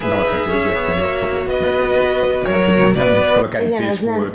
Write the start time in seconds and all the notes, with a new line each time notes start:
0.00 E4 G#4 B4 E5
0.26 D#4
0.48 C#4 C#5
0.73 B3
0.97 A#3 F#4
1.45 B3 B4 D#5
2.44 F#3 A#4 C#5
2.94 B3 B4 D5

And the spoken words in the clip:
Nem azt jelenti, hogy az őrkön a problémák megoldódtak. Tehát, hogy nem, nem csak az a kerítés igen, ez volt.